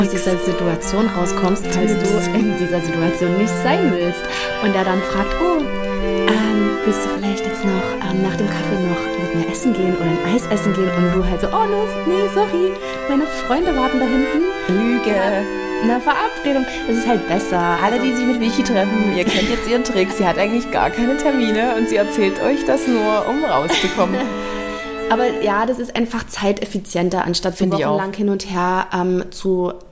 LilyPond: <<
  \new Staff \with { instrumentName = "violin" } { \time 4/4 \tempo 4 = 75 d''4 e''4 f''4 g''4 | f''4 g''4 e''4 d''4 | e''4 f''4 g''2 | f''4 e''4 d''2 |
e''4 fis''4 g''4 a''4 | g''2 fis''4 g''4 | e''2 fis''4 a''4~ | a''8 g''8 fis''4 e''2 | }
  \new Staff \with { instrumentName = "violin" } { \time 4/4 ais'2 a'8. ais'16 c''4~ | c''4 d''4 c''4 b'8 a'8 | g'4 a'8 b'8 c''2~ | c''8 b'8 c''4 b'2 |
c''8 e''8 d''8 c''8 b'2~ | b'4 a'2 b'4 | a'1~ | a'2 b'4 a'4 | }
  \new Staff \with { instrumentName = "viola" } { \time 4/4 f'4 g'4 c'8 f'4 e'8 | a'4 g'2~ g'8 f'8 | e'8 d'8 c'4. d'8 e'4 | f'4 g'2.~ |
g'4 a'4 g'4 fis'4 | e'2 d'2 | cis'2 d'4 e'8 d'8 | e'4 d'2 cis'4 | }
  \new Staff \with { instrumentName = "cello" } { \time 4/4 ais8 a8 g4 f4 c4 | f4 b4 c'4 g4 | c'8 b8 a4 e4 a4 | d4 e8 f8 g2 |
c'4 d'8. dis'16 e'4 dis'4 | e'4 cis'4 d'4 g4 | a2 d'4 cis'4~ | cis'4 d'4 gis4 a4 | }
>>